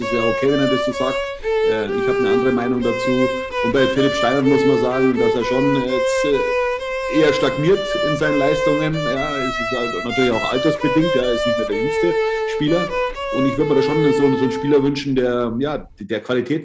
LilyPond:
\new Staff \with { instrumentName = "violin" } { \time 4/4 \tempo 4 = 128 cis''4 d''4 cis''4 a'4 | g'2 c''4. b'8 | c''8 d''4 a'4 g'8 a'8 b'8~ | b'8 c''4 b'4 c''4.~ |
c''8 d''4 c''4. d''8 e''8~ | e''4. f''8 e''8 d''8 b'8 c''8 | d''4 a'2 d''8 b'8 | cis''4 a'2. | }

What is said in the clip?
ist ja okay, wenn er das so sagt. Ich habe eine andere Meinung dazu. Und bei Philipp Steiner muss man sagen, dass er schon jetzt eher stagniert in seinen Leistungen. Ja, es ist halt natürlich auch altersbedingt. Er ist nicht mehr der jüngste Spieler. Und ich würde mir da schon so, so einen Spieler wünschen, der, ja, der Qualität